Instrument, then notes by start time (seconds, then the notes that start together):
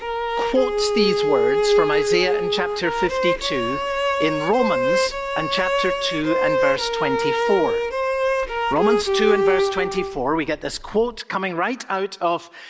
violin
0.00 A#4
0.55 G#4
2.81 A#4
3.09 C5
3.40 C#5
4.53 C5
5.10 C#5
6.24 C5
6.77 A#4
7.90 C5
8.48 A#4
8.77 G#4
9.05 G4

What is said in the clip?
quotes these words from Isaiah in chapter 52 in Romans and chapter 2 and verse 24. Romans 2 and verse 24, we get this quote coming right out of